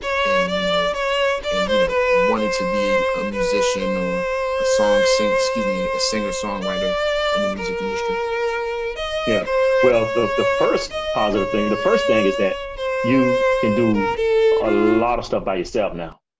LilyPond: \new Staff \with { instrumentName = "violin" } { \time 4/4 \tempo 4 = 127 cis''4 d''4 cis''4 d''8 c''8 | b'4 c''2 b'4 | c''1~ | c''2 d''2 |
ais'2. dis''4 | c''4 cis''2 dis''4 | cis''2. c''4~ | c''4. ais'8 a'4 f'4 | }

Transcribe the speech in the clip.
and, you know, and you know wanting to be a, a musician or a song sing excuse me a singer songwriter in the music industry Yeah. Well, the, the first positive thing, the first thing is that you can do a lot of stuff by yourself now.